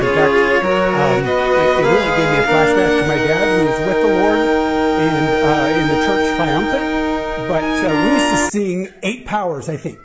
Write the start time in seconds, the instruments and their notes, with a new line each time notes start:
0.00 bassoon C#3, cello F4, violin G#4 C#5
0.61 bassoon F#3, cello F#4, violin A#4
1.22 bassoon B3, violin B4 D#5
1.82 bassoon A#3, cello G#4, violin F5
1.99 bassoon G#3
2.45 bassoon A#3, cello D4, violin A#4
2.74 violin F#5
3.05 bassoon D#3, cello D#4
3.65 violin G5
6.69 bassoon D#4
7.60 violin G#5
7.87 bassoon D4, cello F4, violin A#5